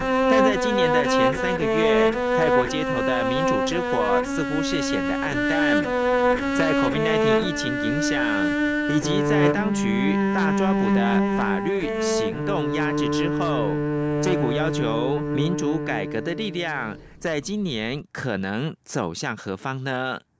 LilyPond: \new Staff \with { instrumentName = "cello" } { \time 4/4 \tempo 4 = 113 c'4 b4 c'8 b8 a4 | b4 c'2 b4 | cis'2 d'4 b4 | cis'4 a4 d'2~ |
d'4 d4 g2~ | g2~ g16 a4 d8.~ | d1~ | d1 | }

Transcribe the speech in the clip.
但在今年的前三个月，泰国街头的民主之火似乎是显得暗淡。在 COVID-19 疫情影响，以及在当局大抓捕的法律行动压制之后，这股要求民主改革的力量，在今年可能走向何方呢？